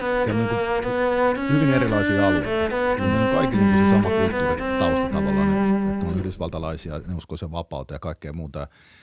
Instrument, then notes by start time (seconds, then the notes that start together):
cello
0.00 B3
0.30 A#3
0.83 B3
1.35 C#4
1.90 D4
2.44 A3
2.70 B3
2.98 C4
3.52 G3
4.03 A3
4.31 B3
4.58 C4
5.10 G3